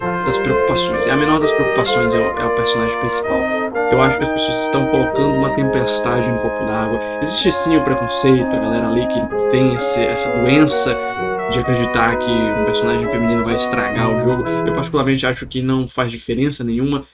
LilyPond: <<
  \new Staff \with { instrumentName = "trumpet" } { \time 4/4 \tempo 4 = 129 c''2 d''4 dis''4 | f''8 dis''8 d''2 dis''4 | f''4 g''2 ais''4 | gis''1~ |
gis''1~ | gis''4 f''2 fis''4~ | fis''8 e''8 dis''4 b'2 | e''4 dis''4.~ dis''16 b'4~ b'16 | }
  \new Staff \with { instrumentName = "horn" } { \time 4/4 a'8 ais'8 c''4. ais'4. | c''4 ais'2~ ais'8 a'8 | ais'1 | c''1 |
cis''2 dis''2 | c''4 cis''2. | ais'4 b'4 fis'4 gis'4~ | gis'8 ais'8 b'4 fis'4 gis'4 | }
  \new Staff \with { instrumentName = "trombone" } { \time 4/4 f'2. g'4 | f'2. dis'4 | d'4 dis'2.~ | dis'1 |
f'2 dis'2 | gis'2. fis'4~ | fis'2 dis'2 | e'4 fis'4 dis'4 e'4 | }
  \new Staff \with { instrumentName = "tuba" } { \time 4/4 f8 g8 a8 f8 ais4 a8 g8 | a4 ais2 c'4 | ais4 dis'2 g4 | gis1 |
cis'2 c'2 | gis4 cis'4 b4 ais4 | fis4 b2 gis4 | cis'4 b4 b,4 e4 | }
>>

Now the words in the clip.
das preocupações. É a menor das preocupações é o, é o personagem principal. Eu acho que as pessoas estão colocando uma tempestade em um copo d'água. Existe sim o preconceito, a galera ali que tem esse, essa doença de acreditar que um personagem feminino vai estragar o jogo. Eu particularmente acho que não faz diferença nenhuma.